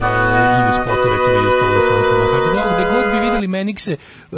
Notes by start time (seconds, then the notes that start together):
0.00 B2 B3 F#4 D#5
0.86 B3 F#4 B4
1.73 A#3
2.55 G#3 G#4 F5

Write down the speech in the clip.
i u spotu recimo You Stole the Sun from My Heart. Uglavnom, gde god bi videli Menikse e,